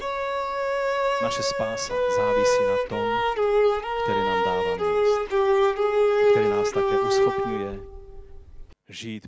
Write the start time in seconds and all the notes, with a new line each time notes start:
0.00 C#5
1.89 B4
2.91 A#4
3.36 G#4
3.82 A#4
4.78 G#4
5.30 G4
5.76 G#4
6.73 G4